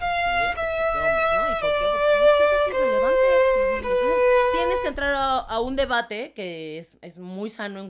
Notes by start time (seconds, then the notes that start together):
0.00 F5
0.56 E5
1.61 D5
2.72 C5
3.83 B4